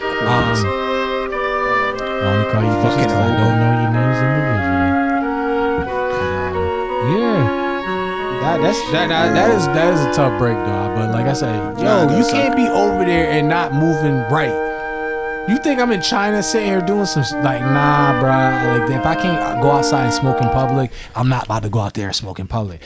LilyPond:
<<
  \new Staff \with { instrumentName = "flute" } { \time 4/4 \tempo 4 = 92 dis''2 d''4 dis''4 | f''4 g''4 dis''4 f''4 | fis''4. gis''8 ais''4 gis''4 | ais''2 f''8 fis''8 gis''4 |
fis''2 f''2~ | f''4 g''2.~ | g''4. f''8 g''2~ | g''4 f''2 g''4 | }
  \new Staff \with { instrumentName = "oboe" } { \time 4/4 ais'4 c''4 d''4 c''4 | ais'2 gis'2 | ais'4 b'4 cis''2~ | cis''2 gis'8 ais'8 b'4 |
ais'1~ | ais'1~ | ais'2. d''4 | g'4 c''4 ais'2 | }
  \new Staff \with { instrumentName = "clarinet" } { \time 4/4 g'1 | f'4 dis'2 cis'4~ | cis'4 fis'2 f'4 | fis'4 cis'8 dis'8 f'2~ |
f'4 dis'4 d'2~ | d'4 dis'2.~ | dis'2. d'4 | dis'2 d'4 ais4 | }
  \new Staff \with { instrumentName = "bassoon" } { \time 4/4 dis'4 c'4 b4 c'4 | d'4 dis'4 c'4 cis'4 | ais4 b4 ais8 b8 cis'4 | fis8 gis8 ais8 b8 cis'4 d'4 |
dis'4 fis8 gis8 ais2~ | ais4 dis2.~ | dis4 dis'4. d'8 c'8 b8 | c'8 ais8 gis4 ais4 dis4 | }
>>